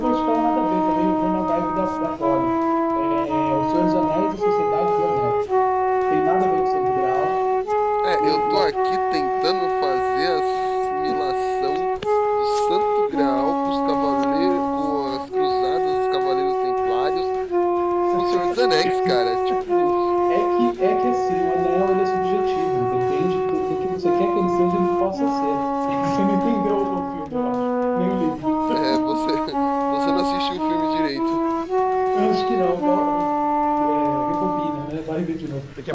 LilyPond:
\new Staff \with { instrumentName = "saxophone" } { \time 4/4 \tempo 4 = 55 dis'2 e'4 dis'4 | gis'4 fis'2 gis'4 | fis'2. gis'4 | cis'2 fis'2 |
f'4 fis'4 f'4 fis'4~ | fis'2 f'4 cis'4~ | cis'4 b4 dis'4 cis'4 | dis'8 e'8 fis'4 d'2 | }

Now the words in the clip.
vou chutar um nada a ver também, eu tô na vibe da, da Poli. É, o Senhor dos Anéis e a Sociedade do Anel. Tem nada a ver com o Santo Graal. É, eu tô aqui tentando fazer a assimilação do Santo Graal com os cavaleiros. com as cruzadas dos Cavaleiros Templários com o Senhor dos Anéis, cara. Tipo. É que, é que assim, o anel ele é subjetivo, depende do, do que você quer que ele seja, ele possa ser. Você não entendeu o filme, eu acho, nem o livro. É, você, você não assistiu o filme direito. Eu acho que não, é, rebobina, né? Vai ver de novo. Daqui a